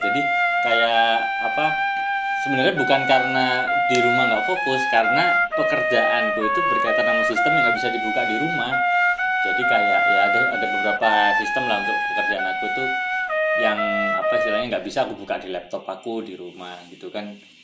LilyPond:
\new Staff \with { instrumentName = "trumpet" } { \time 4/4 \tempo 4 = 131 f''2 g''2~ | g''2 fis''2 | f''4. fis''8 gis''4 f''4 | dis''2 cis''4 dis''4 |
f''4 fis''2 f''4 | fis''4 f''2 fis''4 | a''4 gis''2 fis''4~ | fis''4 dis''4 e''4 dis''4 | }